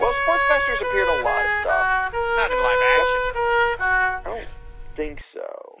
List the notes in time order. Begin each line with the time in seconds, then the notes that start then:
0.00 C#5
0.82 B4
1.24 G#4
1.67 F#4
2.13 A#4
2.48 B4
3.34 A#4
3.79 F#4